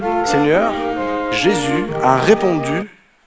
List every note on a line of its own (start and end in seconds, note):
0.00 0.24 A3
0.00 0.26 F4
0.00 0.48 A4
0.00 0.47 F5
0.25 0.48 B3
0.25 0.48 D4
0.48 0.71 C4
0.48 1.40 D#4
0.48 0.94 G4
0.48 0.71 D#5
0.71 0.97 A#3
0.71 1.89 F5
0.94 1.45 G#3
0.94 1.41 C5
1.40 1.88 A#3
1.40 1.86 D4
1.40 1.64 A#4
1.64 1.88 F4
1.88 2.82 D#3
1.88 2.82 A#3
1.88 2.82 G4
1.88 2.82 D#5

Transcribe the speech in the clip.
Seigneur, Jésus a répondu